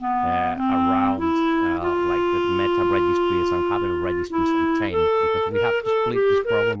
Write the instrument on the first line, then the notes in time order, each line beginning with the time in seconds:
clarinet
0.00 B3
0.56 C4
1.18 E4
1.80 F4
4.29 E4
4.90 A4
5.51 A#4
5.83 A4
6.13 G4
6.44 A#4